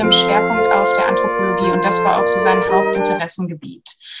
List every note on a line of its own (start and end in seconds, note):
0.00 0.53 F3
0.00 0.53 C4
0.00 0.54 A4
0.00 1.07 F5
0.53 1.05 A3
0.53 2.67 F4
0.53 1.32 C5
1.05 1.58 A#3
1.05 1.61 D5
1.32 1.86 A#4
1.60 2.14 F3
1.60 2.16 C5
1.86 2.12 A4
2.12 2.39 A#3
2.12 3.19 A#4
2.12 2.69 D5
2.39 2.65 A3
2.68 3.20 G3
2.68 2.95 D#4
2.68 2.94 D#5
2.94 3.20 D4
2.94 3.20 G5